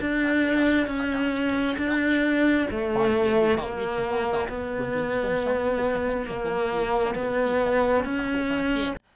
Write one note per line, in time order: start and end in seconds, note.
0.00 0.87 D4
0.87 1.76 C#4
1.77 2.67 D4
2.71 3.58 A3
3.58 4.48 A#3
4.49 6.26 B3
6.26 7.14 A#3
7.14 8.04 B3
8.04 8.93 C#4